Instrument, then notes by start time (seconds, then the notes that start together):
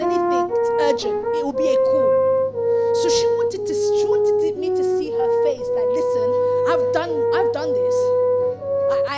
horn
0.00 F4
0.49 A#4
1.02 G#4
1.22 A#4
1.53 C5
2.53 A#4
3.54 G#4
4.55 F#4
5.04 A#4
5.57 B4
7.05 A#4
7.56 B4
8.59 C#5